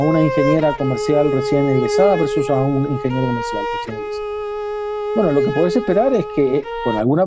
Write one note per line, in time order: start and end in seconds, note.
0.00 0.58 C5
0.60 0.78 A#4
0.78 3.09 G#4
3.09 3.87 A#4
3.90 6.62 G#4
6.63 7.01 A#4